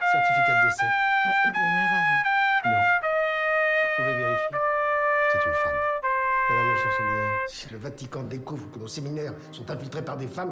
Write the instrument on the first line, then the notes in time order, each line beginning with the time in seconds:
trumpet
0.00 F5
0.78 G5
1.53 G#5
2.24 G5
2.63 F5
3.02 D#5
4.52 D5
6.02 C5